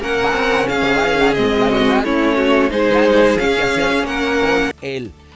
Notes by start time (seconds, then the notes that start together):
0.00 A#3 C#4 A#4 F#5
0.33 C4
0.68 C#4 G#4 F5
1.33 G#3 C4 D#5
1.69 F#4
2.03 A3 C#4 E4 C#5
2.36 F#4
2.70 G#3 D#4 G#4 C5
3.38 C#4 F5
4.03 A#3 A#4 F#5